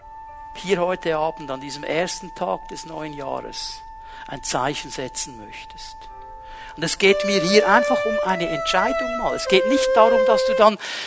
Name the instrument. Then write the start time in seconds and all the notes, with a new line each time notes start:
violin
0.00 A5
7.09 D5
8.28 E5
9.45 C5